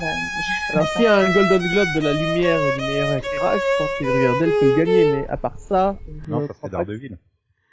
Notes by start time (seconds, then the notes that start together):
0.00 G#5
0.80 D#5
1.19 E5
1.59 F#5
2.00 D#5
2.42 C#5
2.78 D#5
3.23 C#5
4.02 B4
4.44 G#4
4.84 A4